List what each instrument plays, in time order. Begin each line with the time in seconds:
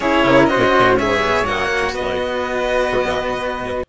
0.00 cello C#4 E4, flute G#4, violin C#5
0.26 flute A#4
0.45 cello F#4, flute C5, violin D#5
0.96 cello G#4, flute C#5, violin E5
1.20 cello B3
1.44 cello A#3 F#4, violin F#5
1.92 cello B3, flute B4, violin D#5